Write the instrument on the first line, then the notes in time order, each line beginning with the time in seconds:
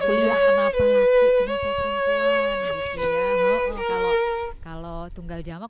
violin
0.00 C#5
0.73 B4
1.46 C#5
2.96 B4
3.76 A#4